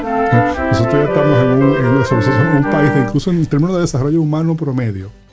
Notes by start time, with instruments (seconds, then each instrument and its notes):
0.00 bassoon A3, clarinet C4, oboe A4, flute F5
0.29 bassoon B3, clarinet D4
0.53 bassoon C4, clarinet E4, oboe G4, flute E5
0.82 clarinet F4, oboe A4
1.04 bassoon F3, clarinet G4, oboe B4, flute D5
1.58 bassoon E3, oboe C5, flute C5
1.82 oboe A#4
2.09 bassoon F#3, clarinet D4, oboe A4
2.62 bassoon G3, oboe G4, flute A#4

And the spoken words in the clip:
¿eh? Nosotros ya estamos en un, en eso, somos un país de incluso en términos de desarrollo humano promedio,